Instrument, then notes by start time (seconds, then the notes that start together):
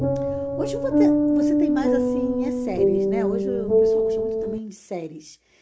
tuba
0.00 C#4
0.90 D4
1.83 B3
2.76 G3
3.68 A3